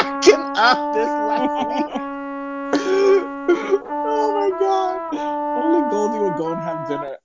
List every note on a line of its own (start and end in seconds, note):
0.00 0.61 C#4
0.61 1.90 D4
1.90 3.84 C#4
3.88 4.49 D4
4.49 5.14 E4
5.15 6.43 D4
6.43 7.07 E4